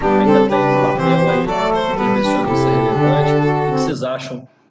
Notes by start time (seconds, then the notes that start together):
0.00 G3 B3 D4 G4
0.25 C4 A4
0.47 D4 G4 B4
0.72 F#3
0.95 E3 C4 C5
1.23 B3
1.44 F#3 A3 A4 D5
1.74 C5
1.94 G3 B3 B4
2.21 D4 G4
2.46 C3 E4 A4
2.94 D3 D4
3.41 F#4
3.69 C4